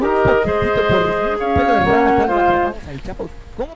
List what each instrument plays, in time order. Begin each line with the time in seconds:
0.00 bassoon D#3, clarinet G4, oboe A#4, flute D#5
0.42 bassoon G#3, clarinet G#4, oboe C5
1.39 bassoon C#4, oboe C#5, flute F5
1.84 bassoon A#3, clarinet C#4, flute F#5
2.26 bassoon G#3, clarinet F4, oboe C5, flute F5